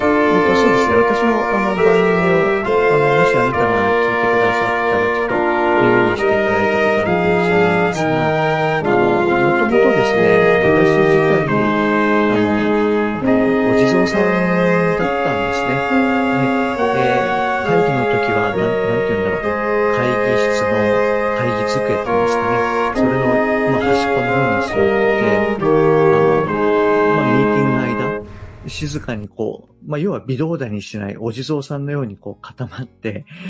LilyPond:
<<
  \new Staff \with { instrumentName = "trumpet" } { \time 4/4 \tempo 4 = 68 d''2 e''4 f''4 | d''2 ais'4 dis''4 | f''4 g''4 f''4 dis''4~ | dis''4 c''4 gis'4 dis''4~ |
dis''4 f''2 fis''4 | f''4 dis''2.~ | dis''4 cis''4 dis''4 f''4 | dis''4 cis''4 c''2 | }
  \new Staff \with { instrumentName = "violin" } { \time 4/4 a'4 ais'2 c''4 | ais'2 f'4 ais'4 | gis'4 ais'4 f'4 ais'8 gis'8 | g'4 dis'2 gis'4 |
c''4 cis''2.~ | cis''2 c''2~ | c''4 ais'4 gis'2 | ais'4 g'4 dis'2 | }
  \new Staff \with { instrumentName = "trombone" } { \time 4/4 f'2 g'4 f'4~ | f'2 d'4 dis'4~ | dis'8 d'8 dis'4 d'8 c'8 ais4~ | ais4 gis2 dis'4 |
gis'2. fis'4 | gis'4 ais'4 gis'2~ | gis'4 f'4 dis'4 cis'8 c'8 | ais8 gis8 ais4 gis2 | }
  \new Staff \with { instrumentName = "tuba" } { \time 4/4 d'8 c'8 ais4 a8 g8 a4 | ais2~ ais8 gis8 g4 | f4 dis4 gis4 g8 f8 | dis4 gis2 c'4 |
gis4 cis'4 c'4 ais4 | gis4 fis4 gis2~ | gis4 ais4 c'4 cis'4 | g4 dis4 gis2 | }
>>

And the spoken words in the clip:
えっと、そうですね。私のあの番組を、あの、もしあなたが聞いてくださってたら、ちょっと耳にしていただいたことあるかもしれないんですが、あの、もともとですね、私自体、あの、えー、お地蔵さんだったんですね。で、えー、会議の時は、なん、なんて言うんだろう。会議室の会議机っていうんですかね。それの、まあ、端っこの方に座ってて、あの、まあ、ミーティングの間、静かにこう、まあ、要は微動だにしないお地蔵さんのようにこう固まって、